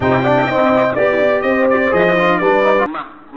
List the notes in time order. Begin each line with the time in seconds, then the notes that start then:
0.00 C3 D#4 C5 G5
0.22 D4 D5
0.48 C4 D#5
0.94 B3 G4 D5
1.41 C4 C5 D#5
1.70 D5
1.90 F3 G#4 D#5
2.18 F4
2.39 G3 D4 B4 D5
2.63 D#4
2.78 F4